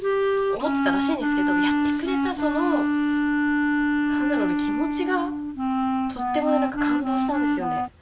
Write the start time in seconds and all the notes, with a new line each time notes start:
0.00 G4
0.59 C#4
1.18 D4
2.02 C#4
2.35 D4
5.55 C4
6.14 B3
6.42 C4
6.73 D4
7.01 C4
7.30 D4
7.58 B3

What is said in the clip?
思ってたらしいんですけどやってくれたそのなんだろうね気持ちがとってもねなんか感動したんですよね。